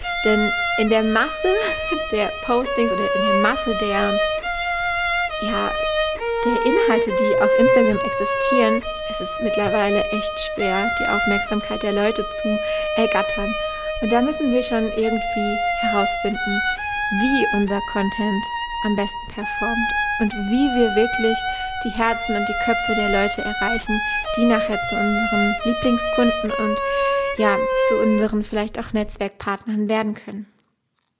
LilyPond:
\new Staff \with { instrumentName = "violin" } { \time 4/4 \tempo 4 = 68 f''4 dis''2 cis''4 | dis''4 f''4 dis''4 ais'4 | c''4 cis''4 dis''2 | f''4 dis''2.~ |
dis''4 f''4. fis''8 gis''4 | ais''2 gis''4 fis''4~ | fis''4 f''4. fis''8 gis''8 dis''8 | f''4 dis''4 cis''4 c''4 | }